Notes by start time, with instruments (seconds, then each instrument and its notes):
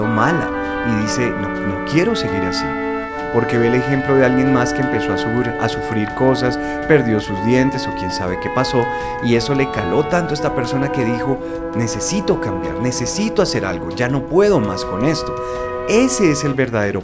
0.00 bassoon B3, clarinet D4, oboe F#4, flute D5
0.52 oboe G4
1.03 bassoon F#3, oboe A4
2.04 bassoon A3, clarinet C#4, flute E5
3.08 bassoon D3, clarinet D4, flute F#5
6.20 bassoon D4
7.21 bassoon C#4, clarinet E4, flute A5
8.23 bassoon B3, oboe G#4
8.30 flute G#5
9.30 bassoon A3, oboe C#5, flute F#5
10.33 bassoon B3, clarinet D#4, oboe B4
11.37 bassoon E3, clarinet E4, flute G#5
14.48 bassoon B3, clarinet F#4, flute D#5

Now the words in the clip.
o mala y dice, no, no quiero seguir así. Porque ve el ejemplo de alguien más que empezó a, subir, a sufrir cosas, perdió sus dientes o quién sabe qué pasó, y eso le caló tanto a esta persona que dijo, necesito cambiar, necesito hacer algo, ya no puedo más con esto. Ese es el verdadero